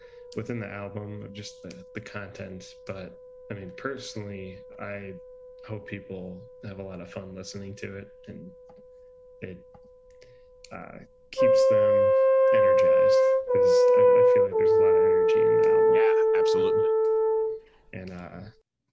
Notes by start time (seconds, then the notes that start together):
0.00 B4
11.36 C5
13.47 B4
14.51 A4